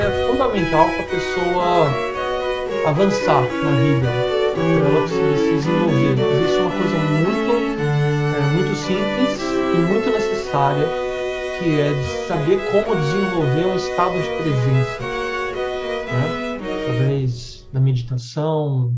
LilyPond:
<<
  \new Staff \with { instrumentName = "violin" } { \time 4/4 \tempo 4 = 112 dis''4 gis''4 fis''4 e''4 | dis''4 cis''8 b'4 cis''4 d''8~ | d''8 cis''8 b'8 a'4 b'8 cis''8 d''8~ | d''8 e''2 fis''4.~ |
fis''8 d''4 e''2 dis''8~ | dis''2.~ dis''8 e''8 | fis''4 dis''2~ dis''8 e''8 | fis''4 dis''4 e''4 dis''4 | }
  \new Staff \with { instrumentName = "viola" } { \time 4/4 b'2.~ b'8 cis''8~ | cis''8 b'8 ais'8 b'4. ais'8 b'8 | a'8 g'4 fis'8 e'8 d'8 e'8 fis'8~ | fis'8 b'4 a'2~ a'8~ |
a'8 b'4 g'4 a'4 b'8~ | b'1 | cis''4 b'2. | cis''4 b'2 ais'4 | }
  \new Staff \with { instrumentName = "viola" } { \time 4/4 fis'4 e'4 fis'4 gis'8 fis'8~ | fis'4. gis'8 fis'8 e'4 fis'8~ | fis'8 e'8 d'8 cis'4 b4 a8 | d'4. cis'4 d'4.~ |
d'4. e'4 fis'4.~ | fis'2. gis'4 | fis'2. gis'4 | fis'2 b4 dis'4 | }
  \new Staff \with { instrumentName = "double bass" } { \time 4/4 b4 e'4 dis'4 gis8 ais8 | b4 gis8 e'8 d'8 cis'4 b8~ | b8 e4 fis4 g4 fis8 | b8 g4 a4 d4.~ |
d8 g4 c'2 b8~ | b2~ b8 ais8 gis4 | ais4 b4. ais8 gis4 | ais4 b8 ais8 gis4 fis4 | }
>>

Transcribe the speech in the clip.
é fundamental para a pessoa avançar na vida, para ela conseguir se desenvolver. Existe uma coisa muito, é, muito simples e muito necessária que é de saber como desenvolver um estado de presença, né? Através da meditação,